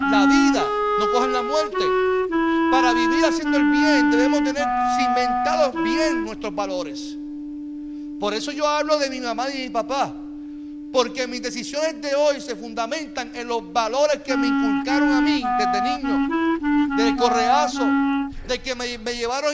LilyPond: \new Staff \with { instrumentName = "clarinet" } { \time 4/4 \tempo 4 = 105 cis'4 gis'2 fis'4 | e'2 d'2 | b2 e'4 d'4~ | d'1~ |
d'1~ | d'1~ | d'4 cis'4 d'4 b4 | cis'8 e'8 d'8 cis'8 b4 cis'4 | }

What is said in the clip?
la vida, no cojas la muerte. Para vivir haciendo el bien debemos tener cimentados bien nuestros valores. Por eso yo hablo de mi mamá y mi papá. Porque mis decisiones de hoy se fundamentan en los valores que me inculcaron a mí desde niño. Desde el correazo, de que me, llevaron